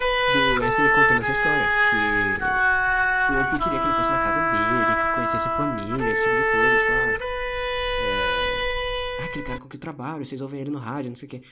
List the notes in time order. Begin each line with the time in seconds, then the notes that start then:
0.00 B4
0.60 A4
1.21 G#4
2.39 F#4
3.58 E4
5.99 A4
7.19 B4